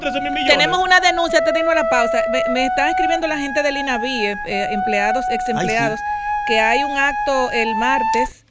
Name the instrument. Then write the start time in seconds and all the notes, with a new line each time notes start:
flute
0.00 F#5
1.27 E5
2.54 F#5
3.20 G#5
4.49 F#5
5.74 G#5
7.64 A5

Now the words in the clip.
13 mil millones. Tenemos una denuncia, antes de irnos a la pausa. Me, me están escribiendo la gente del INAVI, eh, eh, empleados, ex empleados, que hay un acto el martes